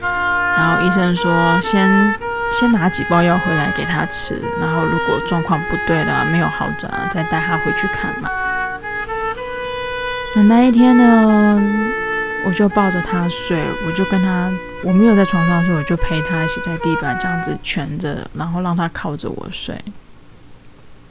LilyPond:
\new Staff \with { instrumentName = "oboe" } { \time 4/4 \tempo 4 = 109 f'2 ais'4 a'4 | ais'4 gis'2. | ais'2 gis'2~ | gis'8 g'8 gis'2 fis'4 |
gis'8 a'8 b'2~ b'8 a'8~ | a'8 gis'8 a'2 gis'8. a'16 | b'2. cis''4~ | cis''4 b'4. ais'8 fis'4 | }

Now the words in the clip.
然后医生说先先拿几包药回来给他吃，然后如果状况不对了，没有好转，再带他回去看嘛。那那一天呢，我就抱着他睡，我就跟他，我没有在床上睡，我就陪他一起在地板这样子蜷着，然后让他靠着我睡。